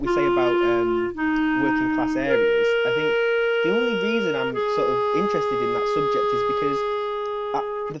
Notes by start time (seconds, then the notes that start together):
0.04 F4
1.14 D#4
2.26 A#4
4.53 G#4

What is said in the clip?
we say about um, working class areas, I think the only reason I'm sort of interested in that subject is because I, the